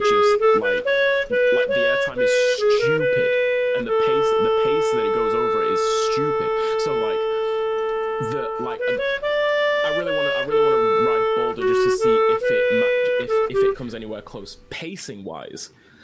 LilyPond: \new Staff \with { instrumentName = "clarinet" } { \time 4/4 \tempo 4 = 140 gis'4 a'8 b'8 cis''4 b'4 | cis''4 b'4 gis'8 ais'8 b'4~ | b'4 a'2.~ | a'1~ |
a'1~ | a'8 b'8 cis''8 d''2 cis''8~ | cis''8 a'2~ a'8 fis'4 | a'4 b'2 a'8 g'8 | }